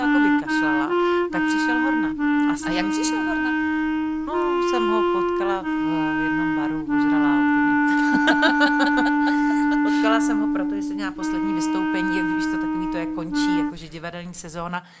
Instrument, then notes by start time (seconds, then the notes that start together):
clarinet
0.00 D4
0.43 D#4
0.86 F4
1.29 D#4
2.15 D4
2.59 D#4
4.30 F4
5.59 D#4
6.84 D4
11.15 D#4
13.28 D4